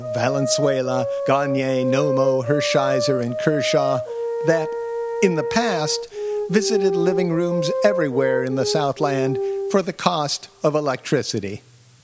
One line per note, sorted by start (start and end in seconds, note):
0.00 0.81 D#5
0.82 1.63 C#5
1.65 2.43 C5
2.43 3.24 D5
3.27 4.06 D#5
4.06 6.08 A#4
6.11 6.48 G#4
6.48 7.29 G4
7.30 8.10 C5
8.10 8.47 A#4
8.47 8.87 G#4
8.96 9.77 G4